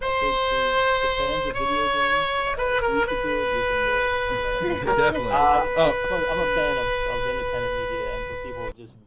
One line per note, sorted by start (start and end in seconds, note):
0.01 1.54 C5
1.54 2.56 C#5
2.57 2.81 B4
2.81 3.06 A#4
3.06 4.86 B4
4.86 5.11 A#4
5.14 8.72 B4